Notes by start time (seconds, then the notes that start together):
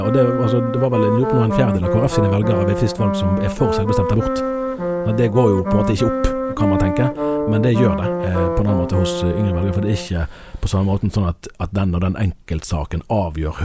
0.00 C4
0.90 B3
1.20 A3
1.47 G3
1.81 F3
2.08 E3
2.41 F3
2.96 G3
3.58 A3
3.84 B3
4.18 C4
4.77 F3
5.32 B3
5.64 G3
5.97 C4
6.56 D4
7.14 D3
7.73 G3
8.00 F3
8.32 E3
8.65 C3
8.90 F3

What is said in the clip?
og Det, altså, det var vel en, en fjerdedel av KrF sine velgere ved sist valg som er for selvbestemt abort. Det går jo på en måte ikke opp, kan man tenke, men det gjør det eh, på en annen måte hos eh, yngre velgere. For det er ikke på samme måte sånn at, at den og den enkeltsaken avgjør